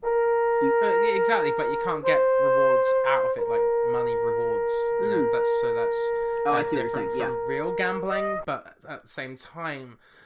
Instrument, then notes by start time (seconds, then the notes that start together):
horn
0.02 A#4
2.03 C5
3.37 A#4
8.08 D#5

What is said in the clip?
You... Uh, yeah, exactly, but you can't get rewards out of it, like money rewards. You mm. know, hmm. that's so that's oh, I see different from yeah. real gambling. But at the same time,